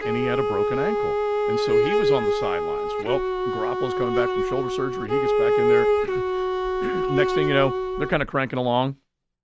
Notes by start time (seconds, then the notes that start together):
0.00 G#4
3.06 F#4
5.08 G#4
6.07 F#4